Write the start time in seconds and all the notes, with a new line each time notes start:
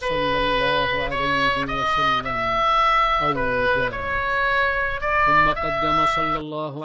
0.01 B4
1.10 C#5
1.67 D#5
2.24 E5
3.35 B4
3.91 C#5
5.00 D5
5.55 E5